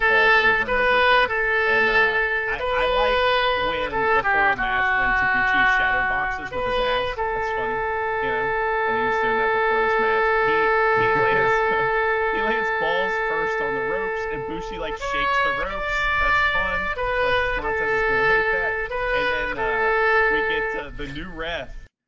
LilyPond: \new Staff \with { instrumentName = "oboe" } { \time 4/4 \tempo 4 = 92 a'4 b'4 a'2 | b'2 a'8 g'8 fis'4~ | fis'2 b'4 a'4~ | a'1~ |
a'1~ | a'2. cis''4 | d''2 b'4 a'4~ | a'4 b'4 a'2 | }